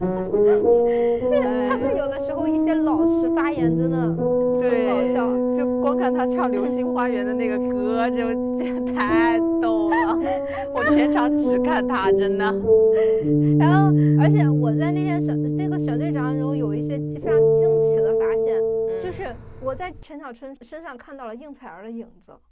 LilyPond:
\new Staff \with { instrumentName = "tuba" } { \time 4/4 \tempo 4 = 101 fis8 gis8 ais4 b4 cis'4 | dis'4 e'4 e4 b4~ | b1~ | b2.~ b16 e'8.~ |
e'4~ e'16 cis'4 d'4 b8.~ | b16 g4 a4 d4.~ d16~ | d1~ | d4 a2. | }